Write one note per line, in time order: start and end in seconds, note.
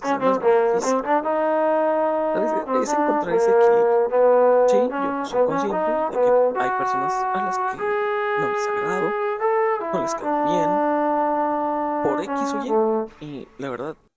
0.02 0.20 C#4
0.20 0.40 C4
0.41 0.82 A#3
0.83 1.03 C4
1.04 1.23 D4
1.23 2.66 D#4
2.66 2.86 C4
2.86 3.27 D4
3.29 4.09 A#3
4.09 4.89 B3
4.89 5.30 C#4
5.32 5.48 B3
5.48 5.68 C#4
5.71 6.12 D#4
6.14 6.55 B3
6.55 7.77 F#4
7.78 9.40 G#4
9.40 9.80 A4
9.80 10.21 E4
10.21 12.25 D4
12.25 12.66 C#4
12.66 13.07 A3